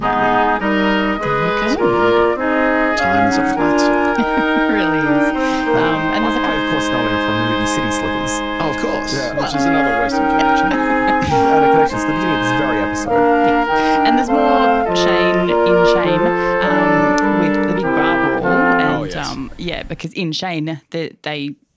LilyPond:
<<
  \new Staff \with { instrumentName = "flute" } { \time 4/4 \tempo 4 = 101 gis'4 dis''2 d''4 | dis''4 f''8 fis''8 gis''4 g''4~ | g''2~ g''8 gis''4.~ | gis''1 |
f''4 g''4 gis''4 g''4 | gis''2 f''4 g''4 | f''4 dis''4 d''4 c''4 | d''4 ais'2 a'4 | }
  \new Staff \with { instrumentName = "oboe" } { \time 4/4 dis'4 ais'4 b'4 ais'4 | gis'2 ais'2~ | ais'4 c''2.~ | c''1 |
gis'4 ais'4 gis'4 ais'4 | c''2 ais'2 | c''4 a'4 ais'4 a'4~ | a'2 g'4 f'4 | }
  \new Staff \with { instrumentName = "clarinet" } { \time 4/4 b4 dis'4 gis'4 f'4 | dis'4 cis'8 dis'8 f'4 dis'4~ | dis'1~ | dis'1 |
cis'4 dis'2 cis'4 | dis'2 d'4 dis'8 d'8 | c'4 f'2. | d'2 e'4 c'4 | }
  \new Staff \with { instrumentName = "bassoon" } { \time 4/4 gis4 g4 gis4 ais4 | c'4 cis'4 d'4 dis'4~ | dis'8 d'8 c'8 ais8 gis2~ | gis1 |
cis'2 c'4 ais4 | gis2 ais4 dis4 | a4 f4 ais4 f4 | fis4 g4 c4 f4 | }
>>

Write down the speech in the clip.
Batman. There you go. There you go. Time is a flat circle. It really is. Um, and there's I, a couple, I, of course, know him from the movie City Slickers oh, of course, Yeah. which is another Western connection. and a connection to the beginning of this very episode. Yes. And there's more Shane in Shame um, with the big bar brawl. And Oh, yes. um, yeah, because in Shane, they, they